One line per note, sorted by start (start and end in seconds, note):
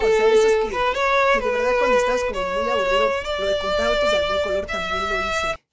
0.00 0.69 A4
0.72 0.94 B4
0.94 1.40 C#5
1.40 2.33 B4
2.33 3.24 C#5
3.24 4.63 D5
4.68 5.56 E5